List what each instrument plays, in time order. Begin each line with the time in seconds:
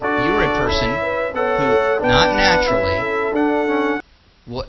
0.00 tuba D4, trombone F#4, horn A4, trumpet D5
0.65 tuba C#4, trombone E4, trumpet E5
1.01 horn B4
1.33 tuba B3, trombone A4, horn C#5, trumpet F#5
1.68 tuba A3
1.98 tuba B3, trombone D4, horn B4, trumpet G5
2.33 trumpet F#5
2.65 tuba C#4, trombone E4, trumpet E5
2.99 horn A4
3.31 tuba D4, trombone D4, trumpet F#5
3.67 trombone C#4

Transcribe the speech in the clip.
you are a person who, not naturally, will